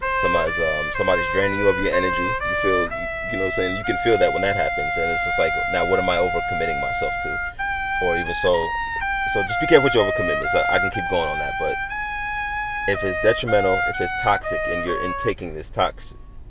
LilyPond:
\new Staff \with { instrumentName = "trumpet" } { \time 4/4 \tempo 4 = 125 c''4 d''4 c''4 b'4 | c''4 d''4 e''2 | f''1~ | f''2.~ f''8. g''16~ |
g''4~ g''16 gis''8 ais''4 g''4 f''16~ | f''8. dis''4 f''4 g''4~ g''16~ | g''8. gis''2~ gis''16 dis''4 | f''4 fis''4 dis''4 cis''4 | }